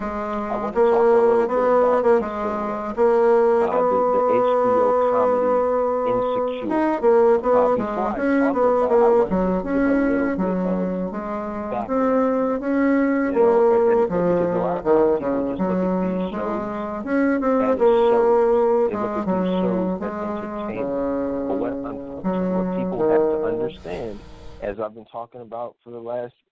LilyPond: \new Staff \with { instrumentName = "bassoon" } { \time 4/4 \tempo 4 = 81 gis4 ais4 b8. ais16 gis4 | ais4 b2.~ | b4 dis'8 ais8 b8 gis8 cis'8 b8 | ais8 fis8 cis'4 fis4 gis4 |
c'4 cis'4 ais4 f4 | dis8 cis8 fis4 gis4 cis'8 c'8 | ais4. gis8 fis4 gis4 | cis2 fis4 dis4 | }